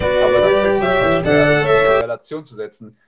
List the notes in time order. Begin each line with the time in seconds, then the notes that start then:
0.00 B3 F#4 B4 D5
0.42 G3 G4
0.80 F#3 C#5 E5
1.02 E3
1.23 D3 A4 D5 F#5
1.61 A3 C#5 E5
1.85 G4